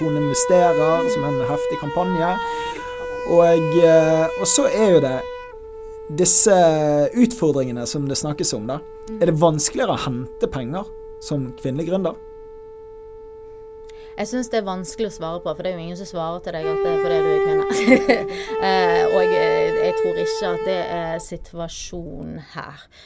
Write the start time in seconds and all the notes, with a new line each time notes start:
0.00 B4
1.83 A#4
2.77 B4
5.51 A4
16.61 G4
18.45 A4